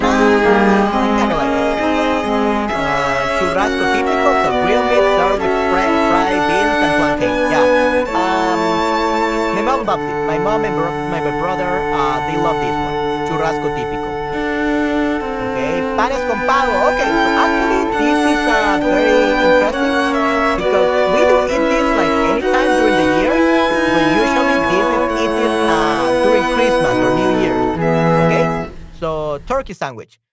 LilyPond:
<<
  \new Staff \with { instrumentName = "violin" } { \time 4/4 \tempo 4 = 67 gis'4 dis''2 e''4 | fis''8 e''8 d''4 e''4 fis''4 | gis''4 a''2 fis''4~ | fis''1~ |
fis''2 g''2 | fis''4 g''4 fis''8 e''8 d''4 | e''4 fis''4 gis''2 | fis''2. e''4 | }
  \new Staff \with { instrumentName = "flute" } { \time 4/4 dis'4 gis'2. | fis'4. b'8 a'2 | b'4 cis''2 a'4~ | a'1~ |
a'2 b'4 a'4~ | a'4 b'4 cis''4 b'4~ | b'8 ais'8 b'2 cis''4~ | cis''4 b'4. a'8 gis'4 | }
  \new Staff \with { instrumentName = "saxophone" } { \time 4/4 c'8 ais8 c'8 cis'8 dis'8 c'8 cis'4~ | cis'4 b8 g'8 fis'8 e'8 d'4~ | d'4 e'2 d'4~ | d'1~ |
d'2. e'4 | d'2 cis'4 fis'4 | e'4 fis'4 e'2~ | e'2 dis'4 b4 | }
  \new Staff \with { instrumentName = "cello" } { \time 4/4 gis8 g8 gis8 ais8 c'8 gis8 cis'4 | ais4 b4 cis'4 d'4 | b4 a2 d4~ | d1 |
d'4 c'4 b4 cis'4 | d'4 b4 ais4 b4 | cis'4 dis'4 e'8 dis'8 cis'8 b8 | a4 b4 b,4 e4 | }
>>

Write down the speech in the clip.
I kind of like it. Uh, churrasco típico. So grilled meat served with fri- fried beans and plantain. Yeah. Um, my mom loves it. My mom and bro- my brother, uh, they love this one. Churrasco típico. Okay, panes con pavo. Okay, so actually, this is uh very interesting because we do eat this like anytime during the year, but usually this is eaten uh during Christmas or New Year's. Okay, so turkey sandwich.